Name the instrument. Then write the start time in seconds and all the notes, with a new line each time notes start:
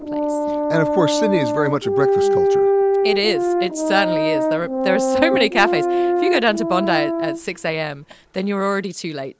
horn
0.00 D4
1.82 G4
3.23 F4
3.68 D#4
4.62 C4
5.50 F4
6.48 E4